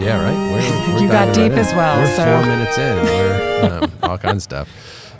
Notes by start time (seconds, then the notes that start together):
0.00 G3 G4 D#5 A#5
0.75 G#3 F4
1.12 A#3 D5
1.49 C4 D#4 C5 G#5
1.84 D4 F4
2.22 D#4 G4 A#4 G5
2.42 G#4
2.61 A#4 D#5
2.95 A#3 F5
3.33 G#4 D5